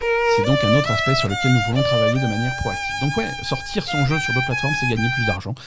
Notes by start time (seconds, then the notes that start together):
0.01 A#4
0.44 D5
0.84 E5
1.29 F5
1.75 D5
2.14 G5
3.86 F5
4.09 G5
4.50 G#5
4.96 G5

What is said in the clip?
C'est donc un autre aspect sur lequel nous voulons travailler de manière proactive. Donc ouais, sortir son jeu sur d'autres plateformes, c'est gagner plus d'argent.